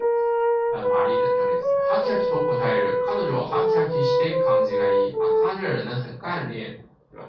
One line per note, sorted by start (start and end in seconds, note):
0.00 0.81 A#4
0.81 1.62 B4
1.62 2.02 C#5
2.02 3.45 B4
3.50 3.89 A4
3.89 4.29 B4
4.30 4.69 C5
4.69 5.10 B4
5.13 5.52 A4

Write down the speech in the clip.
呃，麻利的这样的意思。哈キハキと答える。彼女はハキハキして感じがいい啊，他这人呢很干练，对吧？